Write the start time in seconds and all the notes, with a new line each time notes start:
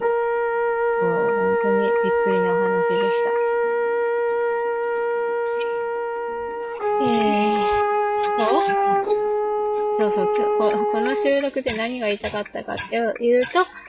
0.01 A#4
6.80 G#4
8.46 G4
9.06 G#4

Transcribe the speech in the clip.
そう、本当にびっくりなお話でした。えー、そう？そうそうこ、この収録で何が言いたかったかっていうと、